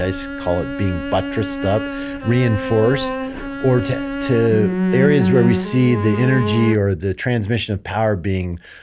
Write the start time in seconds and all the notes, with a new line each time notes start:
0.00 C#4
2.20 C4
3.39 C#4
4.50 F#3
5.63 G#3